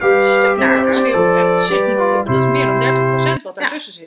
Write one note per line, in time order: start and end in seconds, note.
0.00 0.57 G3
0.00 1.12 G4
0.00 0.56 B4
0.00 0.56 F5
0.57 1.14 C4
0.57 1.69 C5
0.57 0.85 E5
0.85 2.25 D5
1.12 1.68 F3
1.12 1.68 A4
1.68 2.24 G3
1.68 1.98 G4
1.68 2.25 B4
1.98 2.26 F4
2.26 3.37 C3
2.26 3.37 E4
2.26 3.37 G4
2.26 3.37 C5